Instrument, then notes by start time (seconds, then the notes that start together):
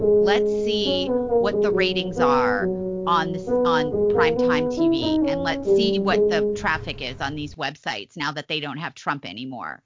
tuba
0.00 G#3
0.85 C#4
1.07 B3
1.28 A#3
1.51 G#3
1.72 F#3
2.16 B3
2.59 F#3
3.47 B3
3.92 G#3
4.14 A#3
4.35 B3
4.77 E4
5.01 D#4
5.21 C#4
5.65 G3
6.10 G#3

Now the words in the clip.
Let's see what the ratings are on this on primetime TV and let's yeah. see what the traffic is on these websites now that they don't have Trump anymore